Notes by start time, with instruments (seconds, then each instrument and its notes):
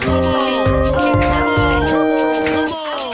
0.00 tuba C4, trombone G4, horn C5, trumpet D#5
0.95 tuba D4, trombone F4, trumpet F5
1.36 horn A#4
1.80 tuba D#4, trombone D#4, trumpet G5